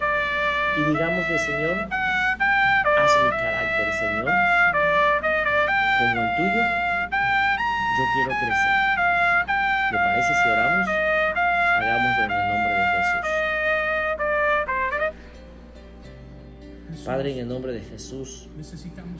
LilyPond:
\new Staff \with { instrumentName = "trumpet" } { \time 4/4 \tempo 4 = 127 d''2 e''2 | fis''4 g''4 d''4 e''4~ | e''4 f''4 d''4 dis''8 d''8 | g''4 f''2 g''4 |
ais''4. gis''8 g''4 f''4 | g''4 f''2 dis''4 | f''4 g''4 f''2 | dis''2 d''4 c''8 d''16 dis''16 | }